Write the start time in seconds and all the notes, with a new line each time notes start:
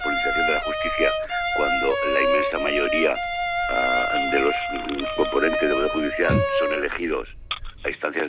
0.00 F5
0.61 D#5
1.28 F5
1.89 C#5
2.55 D#5
3.14 F5
4.99 D#5
6.23 C#5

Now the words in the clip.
politización de la justicia cuando la inmensa mayoría ah, de los componentes del Poder Judicial son elegidos a instancias